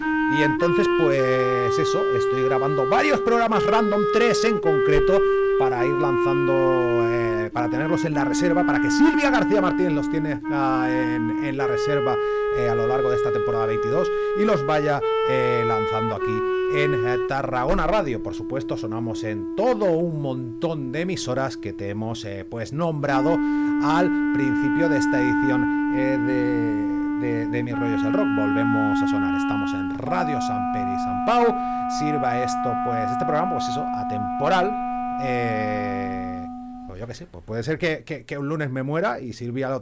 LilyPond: \new Staff \with { instrumentName = "clarinet" } { \time 4/4 \tempo 4 = 52 dis'8 f'8 g'2 gis'4 | g'4 f'4. dis'8 d'4~ | d'4 dis'4 gis'2~ | gis'4 a'4 fis'4 e'4~ |
e'1 | d'1 | cis'2 b2~ | b1 | }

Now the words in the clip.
Y entonces, pues eso, estoy grabando varios programas random, tres en concreto, para ir lanzando, eh, para tenerlos en la reserva, para que Silvia García Martínez los tiene ah, en, en, la reserva eh, a lo largo de esta temporada 22 y los vaya eh, lanzando aquí en Tarragona Radio. Por supuesto, sonamos en todo un montón de emisoras que te hemos pues nombrado al principio de esta edición de, de, de Mis Rollos el Rock. Volvemos a sonar. Estamos en Radio San Peri San Pau. Sirva esto, pues, este programa, pues eso, atemporal eh, pues yo qué sé, pues puede ser que, un lunes me muera y Silvia lo